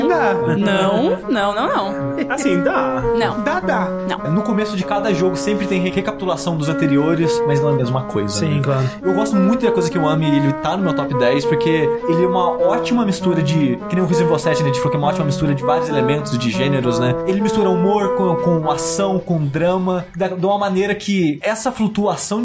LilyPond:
\new Staff \with { instrumentName = "bassoon" } { \time 4/4 \tempo 4 = 100 ais4 fis4 gis4 cis4 | cis'8 c'8 ais8 gis8 fis4 gis4 | cis2. cis'4 | ais4 gis2 cis'8 c'8 |
ais8 cis'8 dis'4 cis'8 b8 ais4 | b4 e4 fis4 gis8 ais8 | b4 fis4 b8 a8 gis8 fis8 | e4 a4 b4 e4 | }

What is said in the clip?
que dá. Não, não, não, não. Assim, dá. Não. Dá, dá. No começo de cada jogo sempre tem re- recapitulação dos anteriores, mas não é a mesma coisa. Sim, né? claro. Eu gosto muito da coisa que eu amo e ele tá no meu top 10, porque ele é uma ótima mistura de. Que nem o Resident Evil 7, né? A gente falou que é uma ótima mistura de vários elementos, de gêneros, né? Ele mistura humor com, com ação, com drama, da- de uma maneira que essa flutuação